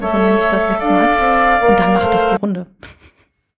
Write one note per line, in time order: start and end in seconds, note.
0.00 0.80 A3
0.00 1.61 A4
0.00 0.79 C#5
0.00 0.80 E5
0.79 1.18 D4
0.79 1.99 D5
0.79 2.37 F5
1.18 1.58 C4
1.60 2.00 A#3
1.60 2.37 A#4
1.99 2.37 A3
1.99 2.37 C5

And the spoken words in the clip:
so nenne ich das jetzt mal. Und dann macht das die Runde.